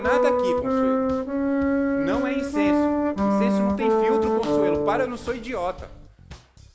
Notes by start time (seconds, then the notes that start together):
0.00 B3
0.62 C4
1.25 C#4
2.51 D4
3.15 G3
3.78 A3
4.42 D3